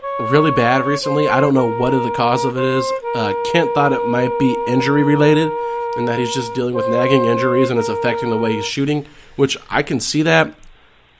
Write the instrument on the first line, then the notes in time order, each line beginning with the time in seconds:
saxophone
0.00 C#5
1.02 C5
1.53 A#4
2.54 C5
3.01 A#4
6.72 C5
7.72 A#4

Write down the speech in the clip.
really bad recently. I don't know what the cause of it is. Uh, Kent thought it might be injury related and that he's just dealing with nagging injuries and it's affecting the way he's shooting, which I can see that.